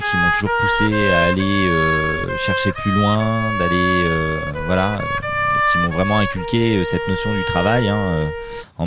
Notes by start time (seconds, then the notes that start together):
0.00 G#4
0.45 A#4
0.90 C5
1.38 C#5
2.27 C5
2.74 D#5
3.18 C#5
4.54 B4
4.98 C#5
5.22 D5
5.90 C#5
6.36 A#4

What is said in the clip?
qui m'ont toujours poussé à aller euh, chercher plus loin, d'aller euh, voilà, euh, qui m'ont vraiment inculqué cette notion du travail, hein, en